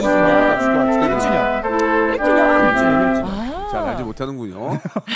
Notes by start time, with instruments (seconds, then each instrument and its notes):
0.00 bassoon B3, clarinet D4, oboe G4, flute D5
0.54 clarinet C4, bassoon C4, flute E5
0.87 oboe A4
1.08 bassoon G#3, clarinet B3, oboe B4
1.62 bassoon A3, oboe A4, flute C5
1.68 clarinet E4
2.17 bassoon B3, clarinet D4, oboe G4, flute D5
2.71 clarinet C4, bassoon C4, flute E5